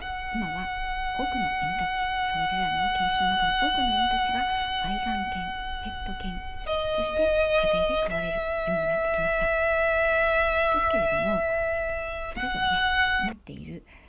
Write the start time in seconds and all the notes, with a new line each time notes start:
0.00 F#5
6.66 D#5
8.10 E5
12.35 F#5